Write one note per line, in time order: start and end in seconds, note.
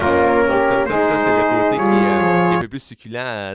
0.00 0.88 A#3
0.00 0.89 C#4
0.00 0.44 F4
0.00 0.85 A#4
0.45 0.87 G4
0.85 1.76 G#3
0.85 1.76 D#4
0.85 2.61 G#4
0.85 1.74 C5
1.76 2.20 G3
1.76 2.61 F4
1.76 2.61 C#5
2.20 2.61 F3